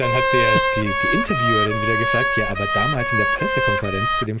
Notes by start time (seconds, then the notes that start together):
0.00 C5
0.84 C#5
1.27 D#5
1.69 C#5
2.54 D#5
2.97 C#5
3.38 C5
3.83 D#5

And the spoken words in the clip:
dann hat der, die, die Interviewerin wieder gefragt, ja, aber damals in der Pressekonferenz zu dem